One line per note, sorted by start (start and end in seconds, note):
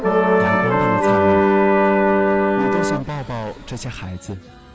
0.00 1.02 F#3
0.00 0.67 A3
0.00 0.99 A4
0.00 0.70 D5
0.70 3.03 D4
0.70 1.01 C5
0.99 3.02 G3
0.99 2.99 G4
0.99 3.01 B4